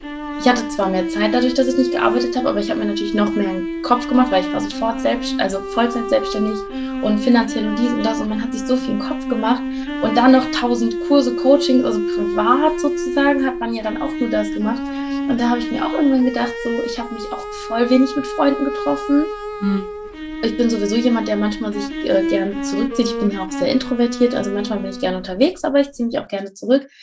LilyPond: \new Staff \with { instrumentName = "viola" } { \time 4/4 \tempo 4 = 76 d'4 e'4 f'4 e'4~ | e'4 d'4 c'4 g'4~ | g'8 c'4 d'4 c'4.~ | c'8 d'8 dis'8 f'2~ f'8~ |
f'4. dis'4 cis'4 dis'8~ | dis'8 ais'4 gis'2~ gis'8~ | gis'4. dis'2 cis'16 dis'16 | e'8 cis'8 ais8 dis'16 cis'16 b2 | }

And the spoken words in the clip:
Ich hatte zwar mehr Zeit dadurch, dass ich nicht gearbeitet habe, aber ich habe mir natürlich noch mehr einen Kopf gemacht, weil ich war sofort selbst, also Vollzeit selbstständig und finanziell und dies und das und man hat sich so viel in den Kopf gemacht und dann noch tausend Kurse, Coachings, also privat sozusagen, hat man ja dann auch nur das gemacht. Und da habe ich mir auch irgendwann gedacht, so, ich habe mich auch voll wenig mit Freunden getroffen. Mhm ich bin sowieso jemand, der manchmal sich äh, gern zurückzieht. Ich bin ja auch sehr introvertiert, also manchmal bin ich gerne unterwegs, aber ich ziehe mich auch gerne zurück.